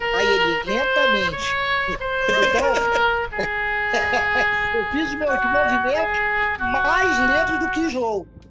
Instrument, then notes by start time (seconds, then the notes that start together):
oboe
0.00 A#4
0.67 C5
1.31 C#5
2.00 C5
2.61 A#4
3.31 G#4
5.27 F#4
5.94 G#4
6.58 F#4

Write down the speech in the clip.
Aí ele, lentamente. Então, eu fiz meus movimentos mais lentos do que João,